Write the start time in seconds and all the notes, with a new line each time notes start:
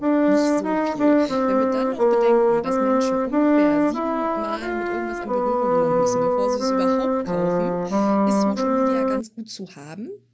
0.00 D4
0.63 D#4
0.98 D4
1.28 C4
1.98 A#3
2.63 C4
3.31 D4
3.93 E4
4.61 F4
5.27 B3
6.58 C4
7.26 F3
7.89 G3
8.55 C4